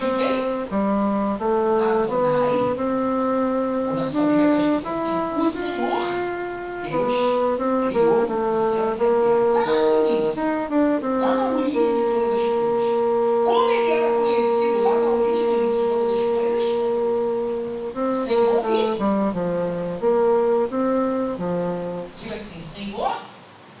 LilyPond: \new Staff \with { instrumentName = "bassoon" } { \time 4/4 \tempo 4 = 87 c'4 g4 a4 b4 | c'2 d'4 e'4 | f'2 b4 c'8 ais8 | a4 ais4 dis4 dis'8 d'8 |
c'4 ais2.~ | ais1~ | ais2 c'8 ais8 a8 g8 | f4 ais4 c'4 f4 | }